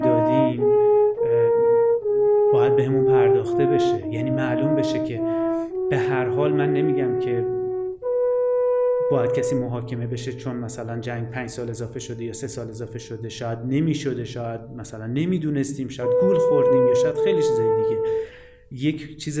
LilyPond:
\new Staff \with { instrumentName = "horn" } { \time 4/4 \tempo 4 = 105 dis'4 gis'4 ais'4. gis'8~ | gis'4 g'4 f'4 dis'4~ | dis'4 e'4 fis'2~ | fis'2 b'2~ |
b'4 a'2.~ | a'1~ | a'1 | b'2 a'2 | }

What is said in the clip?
دادیم باید به همون پرداخته بشه. یعنی معلوم بشه که به هر حال من نمیگم که باید کسی محاکمه بشه چون مثلا جنگ پنج سال اضافه شده یا سه سال اضافه شده. شاید نمی شده شاید مثلا نمی‌دونستیم شاید گول خوردیم یا شاید خیلی چیزای دیگه. یک چیز